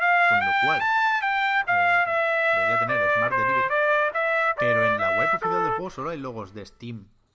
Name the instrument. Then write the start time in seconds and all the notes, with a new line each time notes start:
trumpet
0.00 F5
0.41 G5
0.80 A5
1.21 G5
1.67 F5
2.06 E5
2.88 D5
3.31 C5
3.69 D5
4.13 E5
4.57 D5
4.98 E5
5.42 A4